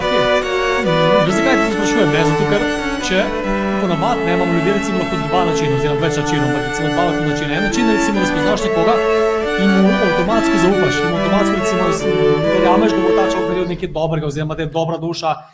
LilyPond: <<
  \new Staff \with { instrumentName = "violin" } { \time 4/4 \tempo 4 = 140 d''4 fis''4 d''4 e''4 | fis''1 | e''1~ | e''2 fis''2~ |
fis''4. g''8 a''4 g''8 fis''8 | e''2 fis''4 g''4 | a''4 fis''4 e''2 | d''2 cis''2 | }
  \new Staff \with { instrumentName = "violin" } { \time 4/4 b'4 cis''4 b'4 a'4~ | a'2. b'4~ | b'4 a'2.~ | a'1~ |
a'2. b'4 | cis''2 d''2 | e''4 d''2 cis''4 | a'4 b'4 a'2 | }
  \new Staff \with { instrumentName = "viola" } { \time 4/4 fis'2. e'4 | d'1~ | d'4 cis'2.~ | cis'2 d'2~ |
d'2 e'4 d'4 | a'2. b'4 | e'4 fis'8 a'8 b'8 e'8 a'8 g'8 | fis'4 e'2. | }
  \new Staff \with { instrumentName = "cello" } { \time 4/4 b4 ais4 b4 cis'4 | d'4 d4 d'8 cis'8 b8 a8 | g4 a2.~ | a2 d'2~ |
d'2 cis'4 b4 | a2 d'8 cis'8 b4 | cis'4 d'4 g4 a4 | d4 gis4 a2 | }
>>